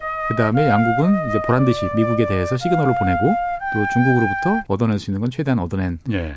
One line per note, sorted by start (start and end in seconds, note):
0.00 0.52 D#5
0.53 1.02 F5
1.02 1.54 D#5
1.55 2.59 D5
2.59 3.59 F5
3.59 4.63 G5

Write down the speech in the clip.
그 다음에 양국은 이제 보란 듯이 미국에 대해서 시그널을 보내고 또 중국으로부터 얻어낼 수 있는 건 최대한 얻어낸 예.